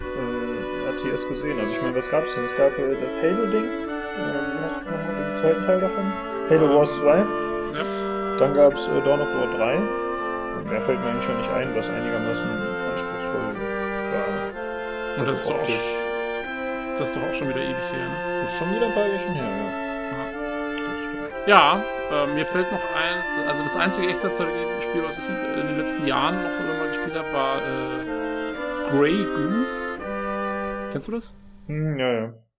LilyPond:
<<
  \new Staff \with { instrumentName = "oboe" } { \time 4/4 \tempo 4 = 62 b'4. cis''8 d''4 e''4 | fis''4 e''2 d''4 | e''4 f''4 d''4 e''4 | f''2 d''8 dis''8 f''4 |
g''2 a''2~ | a''4 f''4 g''4 a''4~ | a''4 g''2 f''4 | g''4 f''4 dis''4 d''4 | }
  \new Staff \with { instrumentName = "clarinet" } { \time 4/4 fis'2 b'4 a'4~ | a'4 b'4 a'8 g'8 f'4 | g'4 f'2 ais'4~ | ais'4 a'4 ais'4 c''4 |
d''4 c''2. | e''4 d''4 c''2 | d''2 c''4. ais'8~ | ais'4 c''8 d''8 g'8 a'8 b'4 | }
  \new Staff \with { instrumentName = "cello" } { \time 4/4 d'4. e'8 fis'4 e'4 | d'8 cis'8 d'4 cis'4 a4 | ais4 c'2 ais8 c'8 | d'4 c'4 g'4 f'4~ |
f'4 e'4 f'2 | a'2 g'4 f'4~ | f'2 dis'4 f'4 | dis'4. d'8 dis'8 f'8 g'4 | }
  \new Staff \with { instrumentName = "bassoon" } { \time 4/4 b2. cis'4 | d'4 g4 a4 d4 | g4 a4 ais8 a8 g4 | f2 g4 a4 |
ais4 c'4 f2 | cis'4 d'4 e'4 f'8 e'8 | d'8 c'8 ais4 c'4 d'4 | dis'4 a8 b8 c'4 g4 | }
>>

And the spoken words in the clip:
äh, RTS gesehen. Also ich meine, was gab's denn? Es gab äh, das Halo-Ding. Äh, wie heißt es nochmal? Den zweiten Teil davon? Halo Ähm, Wars 2. ja. Dann gab's äh, Dawn of War 3. Und mehr fällt mir eigentlich schon nicht ein, was einigermaßen anspruchsvoll war. Und das ist, Also doch auch, das ist doch auch schon wieder ewig her, ne? Ist schon wieder ein paar Jährchen her, ja. Das stimmt. Ja, äh, mir fällt noch ein, also das einzige Echtzeitstrategiespiel, was ich in, in, den letzten Jahren noch immer mal gespielt habe, war äh, Grey Goo. Kennst du das? Hm, ja, ja.